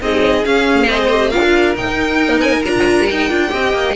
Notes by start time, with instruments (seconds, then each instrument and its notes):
0.00 cello C4, viola D#4, violin G#4 D#5
0.44 viola C#4, cello C#4, violin F5
0.87 cello C4, viola G#4, violin C5 D#5
1.11 viola G4
1.30 viola F4, violin A#4 F5
1.37 cello D4
1.75 cello D#4, viola D#4, violin G5
2.40 violin G#5
2.64 cello D4, viola F4, violin A#5
3.09 cello D#4, viola D#4, violin G5
3.28 cello D4, viola F4
3.49 cello C4, viola G4, violin D#5
3.73 cello A#3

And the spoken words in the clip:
que me ayudó claro. todo lo que pasé, eh, te